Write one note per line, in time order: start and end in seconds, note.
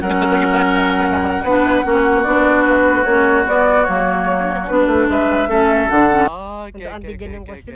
0.00 1.43 F#3
0.00 1.46 C#4
0.00 1.44 A#4
0.00 2.22 F#5
1.43 1.83 B3
1.43 1.83 D4
1.43 1.85 B4
1.83 2.25 A#3
1.83 2.24 C#4
1.83 5.09 F#4
2.22 3.05 B3
2.22 3.06 D4
2.22 2.63 D5
2.64 3.03 B4
3.03 3.46 A#3
3.03 3.44 C#4
3.03 3.44 C#5
3.44 3.85 B3
3.44 3.87 B3
3.44 3.84 D5
3.84 4.69 F#3
3.84 4.67 A#3
3.84 4.65 C#5
4.67 4.86 B3
4.67 5.49 D4
4.67 5.08 B4
4.86 5.07 A3
5.08 5.47 G#3
5.08 5.48 B4
5.08 5.89 E5
5.47 5.87 A3
5.47 5.89 C#4
5.47 6.28 A4
5.89 6.28 D3
5.89 6.09 D4
5.89 6.28 F#5
6.10 6.28 C#4